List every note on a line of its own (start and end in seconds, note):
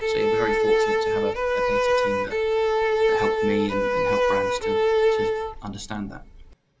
0.00 1.34 A4
1.34 2.27 B4
2.30 3.68 A4
3.68 4.60 B4
4.61 5.53 A4